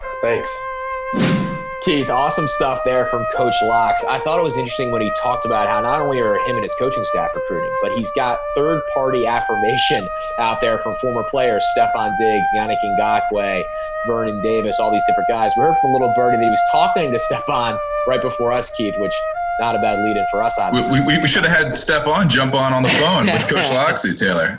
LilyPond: \new Staff \with { instrumentName = "flute" } { \time 4/4 \tempo 4 = 90 c''2. d''4 | dis''4 f''4 ais'4 dis''4 | d''4 c''4 d''4 c''4 | d''2 g''4 dis''4~ |
dis''4 f''4 g''4 f''4 | dis''2 f''4 g''4 | f''4. dis''8 d''2 | dis''4 f''2. | }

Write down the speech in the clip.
Thanks. Keith, awesome stuff there from Coach Locks. I thought it was interesting when he talked about how not only are him and his coaching staff recruiting, but he's got third party affirmation out there from former players, Stefon Diggs, Yannick Ngakoue, Vernon Davis, all these different guys. We heard from a little birdie that he was talking to Stefon right before us, Keith, which not a bad lead in for us, We, obviously. we, we should have had Stefon jump on on the phone with Coach Locksley, Taylor.